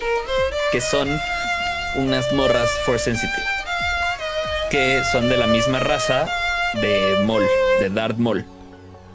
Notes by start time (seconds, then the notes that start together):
0.00 A#4
0.27 C5
0.51 D5
0.78 D#5
1.05 F5
2.06 D5
3.13 G5
3.65 F5
4.18 D#5
4.72 F5
5.21 D5
5.72 D#5
6.26 F5
6.75 D5
7.33 C5